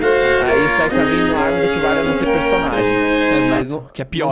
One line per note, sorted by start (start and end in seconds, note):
0.00 0.45 A3
0.00 0.46 F#4
0.00 0.44 C5
0.00 0.45 F5
0.44 0.90 A#3
0.44 0.91 F4
0.44 0.89 A#4
0.44 0.88 C#5
0.88 1.35 C4
0.88 1.36 D#4
0.88 2.24 G#4
0.88 1.33 D#5
1.35 2.03 C#4
1.35 2.72 C#4
1.35 2.24 F5
2.04 2.25 C4
2.24 2.70 A#3
2.24 2.69 A#4
2.24 2.69 G5
2.70 3.60 G#3
2.70 3.62 D#4
2.70 3.62 C5
2.70 3.61 G#5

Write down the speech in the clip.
Ah. Aí isso aí pra mim no Arms equivale a não ter personagem. Exato, Mas não, que é pior.